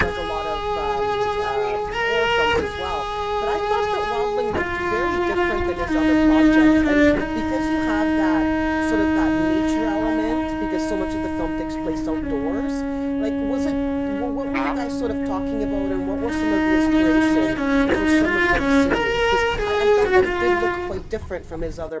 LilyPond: \new Staff \with { instrumentName = "cello" } { \time 4/4 \tempo 4 = 92 gis'2. ais'4 | gis'2. f'4~ | f'4 dis'4. d'8 dis'4~ | dis'1~ |
dis'2~ dis'8. cis'4~ cis'16~ | cis'1~ | cis'4 dis'2 cis'8 dis'8 | f'8 cis'8 ais'4 gis'8. fis'16 f'4 | }